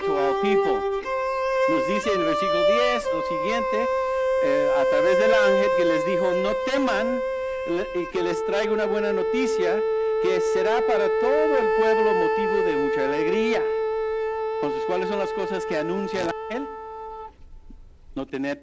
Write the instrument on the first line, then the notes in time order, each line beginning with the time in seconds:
violin
0.00 G4
1.04 C5
2.03 D5
3.04 C5
8.13 A4